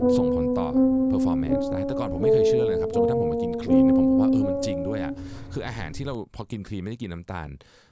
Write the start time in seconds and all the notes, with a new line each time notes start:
0.00 B3
0.73 C4
1.48 C#4
2.21 A3
2.93 A#3
3.68 C4
4.39 C#4